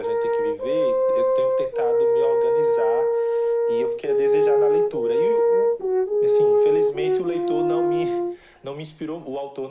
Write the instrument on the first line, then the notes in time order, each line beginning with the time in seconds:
horn
0.00 A#4
0.59 C5
1.72 A#4
4.03 G#4
4.92 A#4
5.80 F#4
6.06 G#4
6.94 F#4
7.22 F4